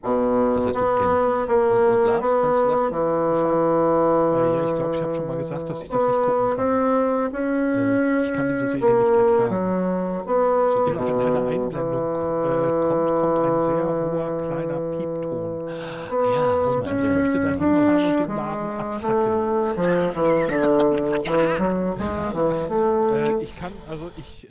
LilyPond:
\new Staff \with { instrumentName = "bassoon" } { \time 4/4 \tempo 4 = 82 b,4 b4 ais4 b4 | e1 | b4 c'4 cis'2 | ais4 fis4 b4 b,4 |
e1~ | e2 b4 cis'4 | d'4 gis4 a4 f8 e8 | d4 e8 fis8 gis8 e8 a4 | }